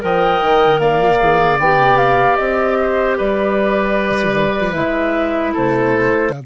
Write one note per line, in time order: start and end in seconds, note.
0.00 0.41 F3
0.00 1.18 A#4
0.00 0.80 D#5
0.00 0.79 G5
0.41 0.79 D#3
0.79 1.58 A#3
0.79 2.77 D5
0.79 1.58 F5
1.19 1.59 G#4
1.59 2.37 B3
1.59 4.73 G4
1.59 1.97 G5
1.97 2.36 F5
2.36 3.18 C4
2.36 3.15 D#5
2.82 3.17 C5
3.17 4.75 G3
3.17 5.53 B4
3.17 4.73 D5
4.73 5.53 G#3
4.73 6.31 E4
4.73 5.52 E5
5.53 6.32 A3
5.53 6.32 A4
5.53 6.32 C5